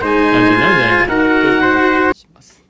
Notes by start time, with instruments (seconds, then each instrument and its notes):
0.00 tuba G#3, cello D#4, trumpet C5, oboe G#5
0.55 cello F4
1.07 tuba D#4, cello F#4, trumpet A#4, oboe F#5
1.61 trumpet C5